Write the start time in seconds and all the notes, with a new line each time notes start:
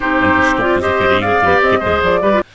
0.00 C4 D#4 G4 C5
0.59 F4 D5
0.80 G4 C5 D#5
1.20 G#4 D5 F5
1.43 B3 G4
1.61 C4 D#5
1.79 G#3 G#4 C5
2.02 F3 D5
2.21 G3 G4 B4
2.33 F4